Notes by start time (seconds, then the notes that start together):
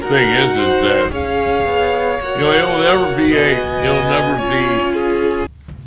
0.00 D#4 F#4 A#4 F#5
0.56 C5
1.09 C#4 G#4 C#5 F5
1.64 B3
2.20 A#3 F#4 F#5
3.29 B3 D#5 G#5
4.37 C#4 F4 C#5
4.93 G#4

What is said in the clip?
thing is, is that you know, it'll never be a, it'll never be